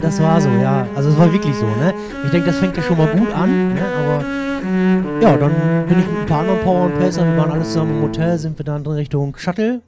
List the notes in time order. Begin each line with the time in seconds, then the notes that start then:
0.00 G3
0.84 G#3
2.11 C#4
2.75 B3
2.96 A3
3.18 G#3
3.34 F#3
3.80 B3
4.20 C#4
4.62 F#3
5.03 D3
5.46 E3
5.87 F#3
6.06 G#3
6.30 A3
6.70 D3
7.12 E3
7.57 A2